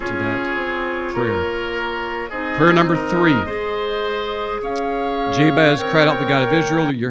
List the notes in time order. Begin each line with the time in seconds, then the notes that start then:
0.00 C#4 F4 G#4 C#5
0.55 C4
1.13 A#3 A#4
2.29 C4 D#4 G#4 D#5
2.93 A#4
3.44 G#3 G#4 C5
4.61 C#4 C#5 F5
5.76 C4 A#4 G5
6.35 A#3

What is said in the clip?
to that prayer. Prayer number three Jabez cried out the God of Israel, your